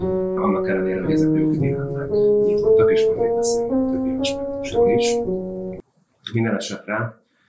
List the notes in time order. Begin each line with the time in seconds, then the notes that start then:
0.00 F#3
1.04 D#3
1.59 C#3
2.09 G#3
2.63 A3
3.17 A#3
3.69 C4
4.18 C#4
4.73 A#3
5.25 F#3